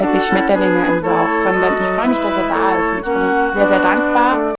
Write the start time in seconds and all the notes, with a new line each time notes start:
0.00 D4 F#4 A4 F#5
0.28 C#4 E4
0.51 B3 D4 G#4 B4
1.00 A3 E4 A4 C#5
1.52 G#3 F#4 D#5
1.78 F#3
2.02 G#3 E4 B4 E5
2.53 A3 A4 C#5
3.02 A#3 C#4 F#4 F#5
3.53 B3 D4 D5
4.30 A3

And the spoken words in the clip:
hätte ich Schmetterlinge im Bauch, sondern ich freue mich, dass er da ist und ich bin sehr, sehr dankbar